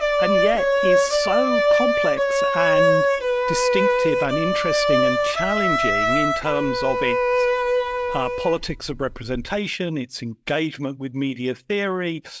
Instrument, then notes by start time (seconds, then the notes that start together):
violin
0.00 D5
0.57 C#5
1.10 D5
2.17 C#5
3.20 B4
4.29 D5
5.34 E5
6.43 B4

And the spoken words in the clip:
and yet is so complex and distinctive and interesting and challenging in terms of its uh, politics of representation, its engagement with media theory,